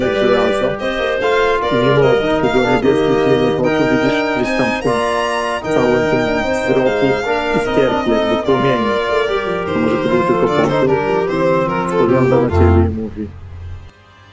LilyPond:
<<
  \new Staff \with { instrumentName = "violin" } { \time 4/4 \tempo 4 = 149 d''2 dis''4 f''4 | d''4 dis''4 f''4 dis''4~ | dis''4 g''2 gis''4 | ais''2 g''2~ |
g''4 f''2 dis''4~ | dis''4 d''2. | c''2 d''8 c''8 ais'4 | c''4 ais'8 a'8 g'4 f'4 | }
  \new Staff \with { instrumentName = "clarinet" } { \time 4/4 b'2 c''2 | ais'2~ ais'8 gis'8 g'4~ | g'4 ais'2 c''4 | d''2 ais'2 |
c''2 ais'2 | a'4 ais'2.~ | ais'4. a'4. g'4~ | g'4 f'4. e'8 c'4 | }
  \new Staff \with { instrumentName = "trombone" } { \time 4/4 g'2. f'4~ | f'4 ais8 dis'4 d'8 ais4~ | ais4 dis'2. | f'2 dis'2~ |
dis'2 d'4 dis'8 d'8 | dis'4 f'2 g'4~ | g'4 f'4. dis'8 d'4 | c'2~ c'8 ais8 a4 | }
  \new Staff \with { instrumentName = "tuba" } { \time 4/4 g2 c'8 ais8 a4 | ais8 gis8 g8 dis8 ais4 dis4~ | dis4 dis'4 d'4 c'4 | ais2 dis4 dis'8 d'8 |
c'8 ais8 gis4 ais4 c'4~ | c'4 ais4. a8 g8 f8 | dis4 f4 d4 g8 f8 | e4 f4 c4 f,4 | }
>>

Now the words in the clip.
jak żelazo, i mimo jego niebieskich, zimnych oczu, widzisz gdzieś tam w tym w całym tym wzroku iskierki, jakby płomieni. A może to był tylko popiół? Spogląda na ciebie i mówi: